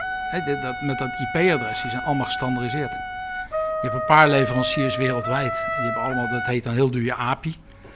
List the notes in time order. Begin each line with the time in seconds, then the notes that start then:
0.00 F#5
3.51 D#5
5.23 E5
6.10 F#5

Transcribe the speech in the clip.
hè, dat, met dat IP-adres, die zijn allemaal gestandardiseerd. Je hebt een paar leveranciers wereldwijd. Die hebben allemaal, dat heet dan heel duur je API.